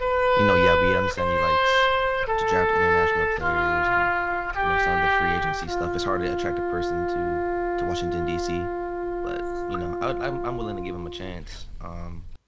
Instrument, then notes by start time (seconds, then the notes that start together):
oboe
0.00 B4
1.16 C5
2.27 A4
3.40 F4
4.54 G4
5.66 F4